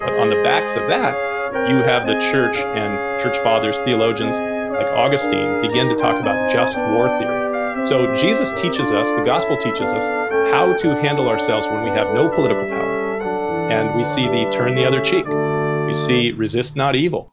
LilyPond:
<<
  \new Staff \with { instrumentName = "trumpet" } { \time 4/4 \tempo 4 = 118 dis''2 f''4 g''4 | gis''4 f''2.~ | f''16 gis''4 f''2 ais''8 g''16~ | g''16 gis''4 g''4. f''8 e''8.~ |
e''4~ e''16 d''4 e''4 f''8.~ | f''16 g''4 fis''2~ fis''8.~ | fis''16 e''4.~ e''16 fis''2 | e''2 d''2 | }
  \new Staff \with { instrumentName = "horn" } { \time 4/4 c''2 cis''2 | dis''4 cis''2.~ | cis''16 dis''4 cis''4 ais'4.~ ais'16~ | ais'16 c''4 d''2 c''8.~ |
c''8. ais'8 a'2~ a'8.~ | a'2.~ a'16 b'8.~ | b'4 a'2~ a'8 b'16 cis''16 | b'4 a'8 g'8 fis'2 | }
  \new Staff \with { instrumentName = "trombone" } { \time 4/4 gis'2. ais'4 | gis'1~ | gis'2.~ gis'16 g'8 f'16~ | f'16 dis'4 d'4 g'4.~ g'16~ |
g'4~ g'16 f'4 e'4 d'8.~ | d'16 cis'4 d'2~ d'8.~ | d'4 cis'4 d'2~ | d'4 cis'4 a2 | }
  \new Staff \with { instrumentName = "tuba" } { \time 4/4 gis2 cis'4 c'8 ais8 | c'4 cis'2.~ | cis'16 c'4 cis'4 d'4 dis'8 d'16~ | d'16 c'4 b2 c'8.~ |
c'8. cis'16 c'16 d'4 cis'4 b8.~ | b16 a4 d'4 cis'4 b8 a16~ | a16 g4.~ g16 fis8 e8 d4 | g4 a4 d2 | }
>>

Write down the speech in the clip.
But on the backs of that, you have the church and church fathers, theologians like Augustine begin to talk about just war theory. So Jesus teaches us, the gospel teaches us how to handle ourselves when we have no political power. And we see the turn the other cheek. We see resist not evil.